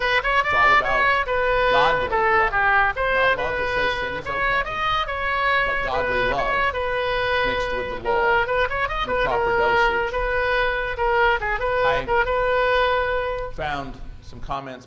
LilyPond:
\new Staff \with { instrumentName = "oboe" } { \time 4/4 \tempo 4 = 142 b'8 cis''8 d''4 cis''4 b'4~ | b'4 a'4 g'4 c''4 | b'2 cis''4 dis''4 | cis''2 b'4 cis''4 |
b'2. ais'4 | b'8 cis''8 dis''8 b'8 ais'2 | b'2 ais'4 gis'8 b'8~ | b'8 ais'8 b'2. | }